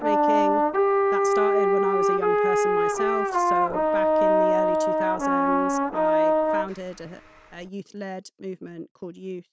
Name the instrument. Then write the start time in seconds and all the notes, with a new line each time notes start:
trombone
0.00 D4
0.73 G4
2.21 G#4
2.96 G4
3.33 F4
3.73 D#4
5.19 C#4
5.93 D#4